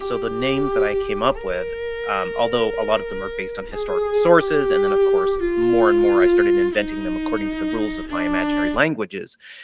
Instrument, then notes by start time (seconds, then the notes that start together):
viola
0.00 G4
1.35 A#4
3.72 G#4
4.39 G4
5.40 F4
6.72 D#4
8.10 D4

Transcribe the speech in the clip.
So the names that I came up with um, although a lot of them are based on historical sources. And then, of course, more and more I started inventing them according to the rules of my imaginary languages.